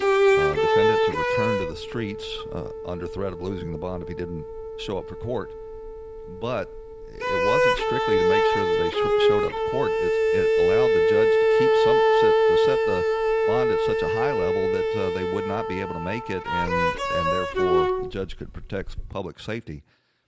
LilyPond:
\new Staff \with { instrumentName = "violin" } { \time 4/4 \tempo 4 = 106 g'4 a'4 b'4 a'4~ | a'1~ | a'1~ | a'8. b'4 a'2 gis'16~ |
gis'8. a'2.~ a'16~ | a'1~ | a'1~ | a'4 ais'8 b'8 cis''4 fis'4 | }